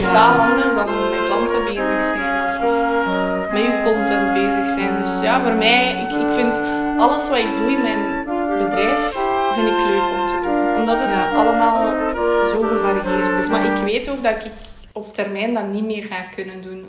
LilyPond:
<<
  \new Staff \with { instrumentName = "flute" } { \time 4/4 \tempo 4 = 138 ais'2 c''4 cis''4 | dis''4 f''2 dis''4~ | dis''4 f''2 fis''4~ | fis''1~ |
fis''4 a''2 f''4~ | f''4 g''4 a''2 | f''4 g''4 f''4 dis''4 | d''4 ais'4 c''4 ais'4 | }
  \new Staff \with { instrumentName = "oboe" } { \time 4/4 f'2 c''4. ais'8 | gis'2 ais'2 | gis'2. a'4~ | a'1~ |
a'1 | d''4 c''2. | ais'2.~ ais'8 a'8 | ais'4 d'4 a'4 g'4 | }
  \new Staff \with { instrumentName = "clarinet" } { \time 4/4 cis'2 f'2 | dis'4 cis'2. | c'4 cis'2.~ | cis'2 d'2~ |
d'4 e'2 f'8 g'8 | a'4 g'4 f'2~ | f'4 dis'4 d'4 dis'4 | f'4 g'4 d'2 | }
  \new Staff \with { instrumentName = "bassoon" } { \time 4/4 ais,4 ais4 a4 ais4 | c'4 cis'4 ais4 fis4 | gis4 cis2 fis4~ | fis2 d2 |
d'4 cis'2 d'4~ | d'4 e'4 f'2 | d'4 dis'4 d'4 c'4 | ais4 a8 g8 fis4 g4 | }
>>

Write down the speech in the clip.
totaal anders dan met klanten bezig zijn of, of met je content bezig zijn. Dus ja, voor mij, ik, ik vind alles wat ik doe in mijn bedrijf, vind ik leuk om te doen. Omdat het Ja. allemaal zo gevarieerd is. Maar ik weet ook dat ik op termijn dat niet meer ga kunnen doen.